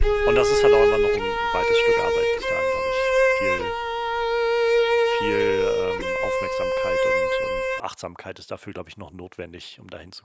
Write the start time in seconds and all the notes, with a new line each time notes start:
0.02 G#4
1.18 A#4
2.41 C5
3.59 A#4
6.01 C5